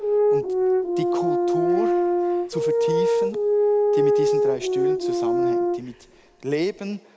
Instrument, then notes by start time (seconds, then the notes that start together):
horn
0.00 G#4
0.43 F#4
0.83 F4
2.52 A#4
3.31 G#4
4.60 F#4
4.98 F4